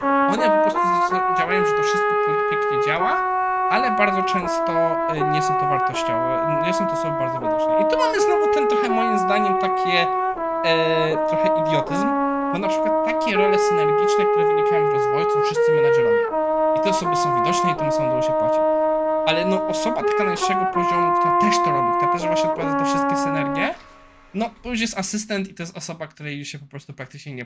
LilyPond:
\new Staff \with { instrumentName = "trombone" } { \time 4/4 \tempo 4 = 81 cis'8 dis'8 f'8 fis'8 gis'2 | fis'2 e'4 fis'4 | e'2 dis'4 gis'4 | fis'2 e'4 dis'4 |
cis'4 dis'4 gis'2~ | gis'4 ais'4 dis'4 f'4 | dis'2. gis'8 fis'8 | f'2 dis'8 cis'4. | }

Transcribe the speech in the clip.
One po prostu działają, że to wszystko pięknie działa, ale bardzo często y, nie są to wartościowe, nie są to osoby bardzo widoczne. I tu mamy znowu ten trochę moim zdaniem takie e, trochę idiotyzm, bo na przykład takie role synergiczne, które wynikają z rozwoju, są wszyscy menadżerowie. I te osoby są widoczne i temu samemu się płaci. ale no osoba taka najwyższego poziomu, która też to robi, która też właśnie odpowiada za te wszystkie synergie, no to już jest asystent i to jest osoba, której się po prostu praktycznie nie